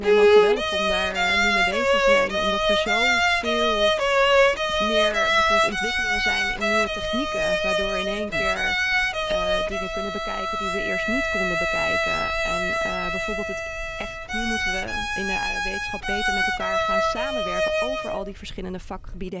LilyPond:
\new Staff \with { instrumentName = "violin" } { \time 4/4 \tempo 4 = 105 gis'4 dis''4 f''4 cis''4 | dis''4 f''4 dis''4 cis''4 | dis''4 e''4 fis''4. e''8 | dis''2~ dis''8 e''8 fis''4 |
dis''4 e''2.~ | e''1~ | e''4 fis''4 gis''2 | fis''4 e''4 dis''2 | }